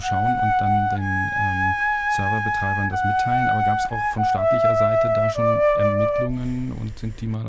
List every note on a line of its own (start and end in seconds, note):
0.00 0.97 F#5
0.97 2.90 G#5
2.90 3.88 F#5
3.90 4.14 G#5
4.16 4.37 F#5
4.37 5.34 E5
5.34 6.32 D5